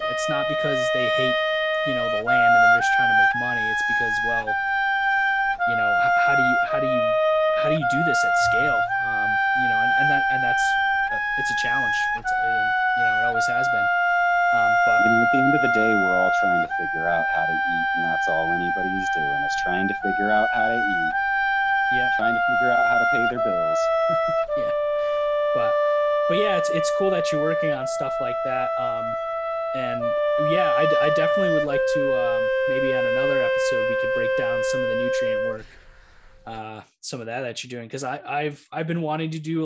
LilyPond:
\new Staff \with { instrumentName = "clarinet" } { \time 4/4 \tempo 4 = 54 dis''2 f''8 g''8 gis''4 | g''4 f''4 dis''4 f''4 | g''2 gis''4 fis''4 | f''2. g''4~ |
g''2 fis''4 g''4 | f''4 e''4 d''2~ | d''4 e''2 d''4~ | d''8 c''2.~ c''8 | }